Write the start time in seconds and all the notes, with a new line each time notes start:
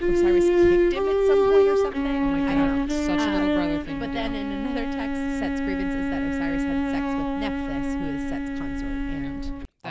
0.00 F4
0.94 G4
1.93 C#4
2.88 D4
3.86 C#4